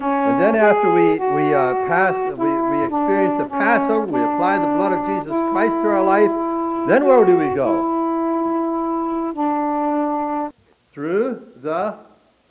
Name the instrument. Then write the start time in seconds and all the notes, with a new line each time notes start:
saxophone
0.00 C#4
0.59 G#4
1.16 F#4
2.35 E4
2.89 D4
3.47 C#4
4.08 D4
5.25 E4
6.98 F#4
7.59 E4
9.33 D4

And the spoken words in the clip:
And then after we, we, uh, pass, we, we experience the Passover, we apply the blood of Jesus Christ to our life, then where do we go? Through the